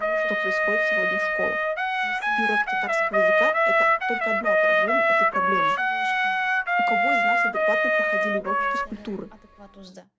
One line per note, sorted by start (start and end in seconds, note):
0.00 1.76 D#5
1.76 2.20 F#5
2.21 2.65 G#5
2.66 2.88 F#5
2.88 3.10 E5
3.12 3.53 D#5
3.53 3.98 E5
4.00 4.20 F#5
4.20 4.42 E5
4.43 4.87 D#5
4.87 5.31 E5
5.33 5.77 C#5
5.77 6.65 F#5
6.66 7.53 F5
7.53 8.42 D#5
8.44 8.89 C#5